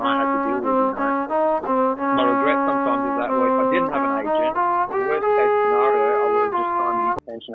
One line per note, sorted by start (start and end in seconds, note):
0.00 0.62 C#4
0.62 0.95 C4
0.97 1.29 C#4
1.29 1.61 D#4
1.66 1.97 C4
1.97 3.26 C#4
3.26 3.91 C4
3.93 4.24 C#4
4.24 4.55 D#4
4.55 4.87 F4
4.92 5.21 G4
5.21 6.52 G#4
6.52 7.17 F4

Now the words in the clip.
I had to deal with, you know. My regret sometimes is that, well, if I didn't have an agent, worst case scenario, I would have just signed the extension